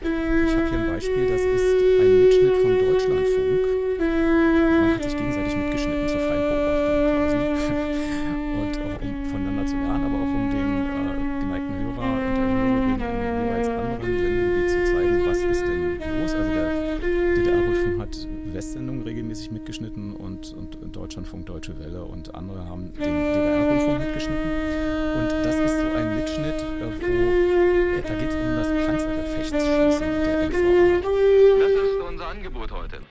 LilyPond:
\new Staff \with { instrumentName = "viola" } { \time 4/4 \tempo 4 = 60 e'4 fis'2. | e'4 d'2.~ | d'4 cis'2. | c'4 ais4 f'2 |
dis'4 f'4 dis'2~ | dis'2. d'4 | dis'2. f'4 | dis'4. d'8 dis'8 f'8 g'4 | }